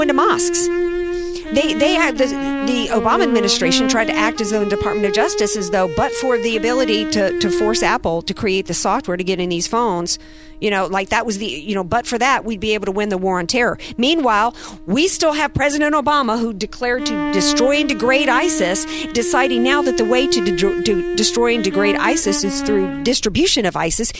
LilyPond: \new Staff \with { instrumentName = "viola" } { \time 4/4 \tempo 4 = 83 f'2 dis'4 cis'4 | ais4 c'8 dis'8 gis'2 | ais'4 dis'4 f'4 dis'4~ | dis'1~ |
dis'1~ | dis'2.~ dis'8 d'8~ | d'8 dis'2 f'4.~ | f'4.~ f'16 dis'16 d'8 e'16 d'16 cis'4 | }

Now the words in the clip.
into mosques they they had the the Obama administration tried to act as though in Department of Justice as though but for the ability to to force Apple to create the software to get in these phones, you know, like that was the you know, but for that we'd be able to win the war on terror. Meanwhile, we still have President Obama who declared to destroy and degrade ISIS, deciding now that the way to, de- to destroy and degrade ISIS is through distribution of ISIS